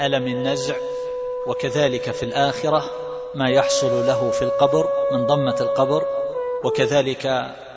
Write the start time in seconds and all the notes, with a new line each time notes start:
0.00 B4
3.45 C#5
6.33 B4
6.63 A4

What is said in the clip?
ألم النزع وكذلك في الآخرة ما يحصل له في القبر من ضمة القبر وكذلك